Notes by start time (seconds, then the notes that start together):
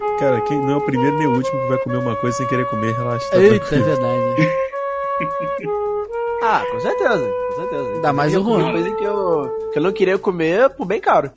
0.00 G#4
0.93 A#4
1.41 C5
1.86 C#5
3.78 C5
4.69 C#5
5.60 G#4
6.07 A#4
6.58 B4
8.44 A4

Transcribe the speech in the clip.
Cara, quem não é o primeiro nem o último que vai comer uma coisa sem querer comer, relaxa. Tá Eita, é tranquilo. verdade. Ah, com certeza, com certeza. Ainda mais Eu o Juan. Coisa que eu, que eu não queria comer por bem caro.